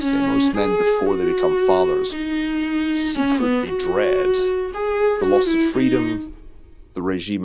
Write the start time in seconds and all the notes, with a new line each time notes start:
0.00 C#4
0.54 G#4
1.05 F#4
2.12 D#4
3.15 C#4
3.38 B3
3.67 F#4
4.73 G#4
5.21 F#4
5.46 E4
5.74 D#4